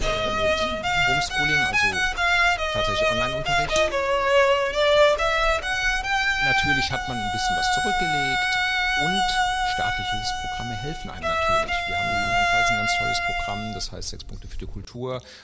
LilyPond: \new Staff \with { instrumentName = "violin" } { \time 4/4 \tempo 4 = 139 dis''2 f''4 fis''4 | gis''8 fis''8 f''4 dis''2 | f''8 dis''8 cis''2 d''4 | e''4 fis''4 g''2 |
fis''1~ | fis''1~ | fis''2 e''4 f''4~ | f''1 | }